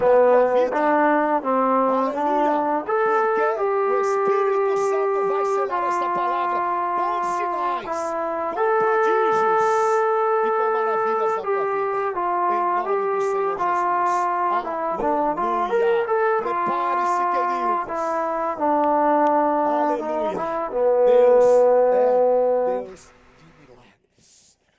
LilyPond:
\new Staff \with { instrumentName = "trombone" } { \time 4/4 \tempo 4 = 84 b4 d'4 c'4 d'4 | a'4 g'2. | f'2. e'4 | a'1 |
g'4 f'4 g'4 f'4~ | f'8 e'8 d'8 f'8 ais'8 a'8 f'4~ | f'4 e'4 d'2 | dis'8 e'8 b2. | }